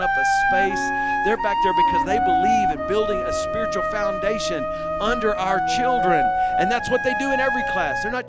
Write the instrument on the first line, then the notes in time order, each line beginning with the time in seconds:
flute
0.00 G5
0.68 G#5
1.37 A#5
2.06 F#5
2.75 D#5
5.42 F#5
6.77 G#5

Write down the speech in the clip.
up a space They're back there because they believe in building a spiritual foundation under our children. And that's what they do in every class. They're not